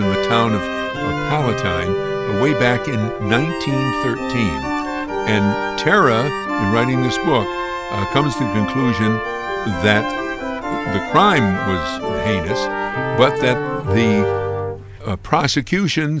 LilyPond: <<
  \new Staff \with { instrumentName = "violin" } { \time 4/4 \tempo 4 = 130 d''4 dis''4 f''4 dis''4 | d''2. g''8 ais''8~ | ais''4 a''2 g''4~ | g''4 ais''4 a''4 g''4 |
a''1 | g''2. f''4~ | f''4 e''4 d''4 c''8 ais'8 | a'2 g'2 | }
  \new Staff \with { instrumentName = "oboe" } { \time 4/4 b'4 c''4. b'8 c''4 | b'2. c''4 | d''4 dis''4 d''8 c''8 ais'4~ | ais'4 d''2 c''4~ |
c''2 d''2~ | d''4 c''4. b'8 a'4 | g'2 a'4 g'4~ | g'4 fis'4 d'2 | }
  \new Staff \with { instrumentName = "trombone" } { \time 4/4 g'2 f'4 g'4~ | g'1~ | g'2 fis'4 d'4~ | d'4 g'4 f'4 g'4 |
f'1~ | f'4 e'8 f'8 g'8 e'8 f'8 e'8 | d'4 c'4 a4 d'4 | dis'4 d'8 c'8 ais2 | }
  \new Staff \with { instrumentName = "tuba" } { \time 4/4 g4 c'4 d4 c4 | g2 g'8 f'8 e'4 | d'4 c'4 d'4 g4~ | g2 d'4 e'4 |
f'4. e'8 d'8 c'8 ais8 a8 | ais8 g8 c'8 d'8 e'8 c'8 d'8 c'8 | b8 g8 c'4 fis4 g4 | c4 d4 g,2 | }
>>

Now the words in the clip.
in the town of, of Palatine, uh, way back in 1913. And Tara, in writing this book, uh, comes to the conclusion that the crime was heinous, but that the uh, prosecution,